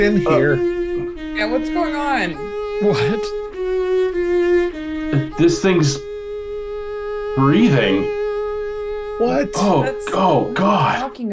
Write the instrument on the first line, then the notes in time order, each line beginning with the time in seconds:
viola
0.00 F4
1.16 D#4
2.33 G#4
3.53 F#4
4.12 F4
4.72 D#4
5.30 G#4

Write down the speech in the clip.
in uh, here. Yeah, what's going on? What? This thing's breathing. what? Oh, That's oh what God. talking